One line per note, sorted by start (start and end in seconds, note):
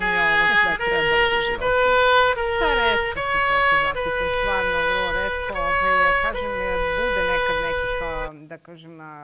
0.00 0.79 G#4
0.79 1.58 A#4
1.60 2.36 B4
2.36 3.15 A#4
3.15 3.94 C#5
3.94 5.52 B4
5.54 6.33 C#5
6.33 8.28 B4